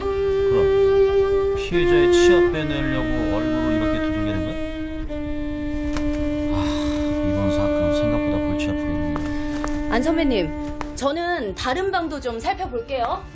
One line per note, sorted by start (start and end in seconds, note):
0.00 1.68 G4
1.72 2.53 F4
2.53 5.06 D#4
5.07 10.99 D4